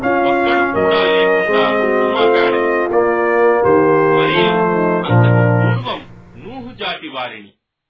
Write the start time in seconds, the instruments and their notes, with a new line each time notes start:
0.00 trombone C#4, tuba C#4, horn F4, trumpet F5
0.73 tuba F#3, horn A#4, trumpet D#5
1.45 tuba G#3, trombone C4, horn G#4
1.79 horn F#4
2.15 tuba A3, horn F4, trumpet F5
2.51 trumpet D#5
2.90 tuba A#3, trombone A#3, trumpet D5
3.63 tuba D#3, horn G4, trumpet C5
4.32 tuba F3, trombone A3, horn F4
4.73 horn D#4
5.05 tuba A#2, trombone F3, horn D4, trumpet A#4